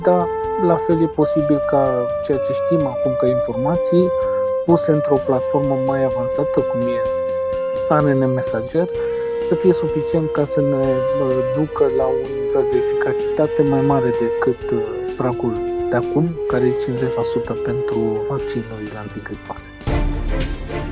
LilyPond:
\new Staff \with { instrumentName = "horn" } { \time 4/4 \tempo 4 = 103 a'2 d''2 | cis''4 d''4 c''2 | d''4 c''2.~ | c''2. ais'4~ |
ais'2 c''2 | ais'4 gis'2 ais'4~ | ais'4 gis'8 fis'8 f'2 | gis'4 ais'4 gis'2 | }